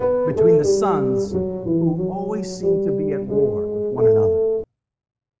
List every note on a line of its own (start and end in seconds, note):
0.00 0.33 B3
0.36 0.63 A3
0.63 1.29 G3
1.32 1.65 F#3
1.65 1.97 E3
1.97 2.62 F#3
2.62 3.28 G3
3.29 3.95 G#3
3.97 4.63 A3